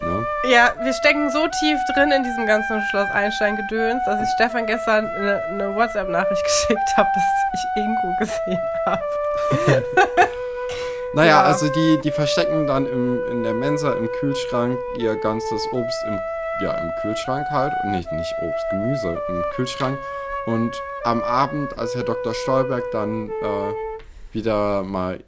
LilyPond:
\new Staff \with { instrumentName = "flute" } { \time 4/4 \tempo 4 = 80 d''4 e''4 fis''4 g''4~ | g''4 fis''4 e''2 | d''4 g''4 fis''4 e''4 | d''4 b'2 c''4 |
d''4 b'2. | a'4 e''2 fis''4 | e''4. d''8 cis''2 | d''8 cis''8 b'2 a'4 | }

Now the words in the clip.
ne? Ja, wir stecken so tief drin in diesem ganzen Schloss Einstein-Gedöns, dass ich Stefan gestern eine, eine WhatsApp-Nachricht geschickt habe, dass ich Ingo gesehen habe. Naja, ja. also die, die verstecken dann im, in der Mensa im Kühlschrank ihr ganzes Obst im, ja, im Kühlschrank halt. Und nicht, nicht Obst, Gemüse im Kühlschrank. Und am Abend, als Herr Dr. Stolberg dann äh, wieder mal